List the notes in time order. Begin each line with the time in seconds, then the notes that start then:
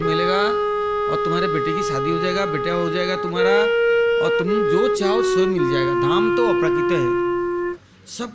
0.00 G#4
3.34 A#4
4.44 G#4
4.98 F#4
5.54 F4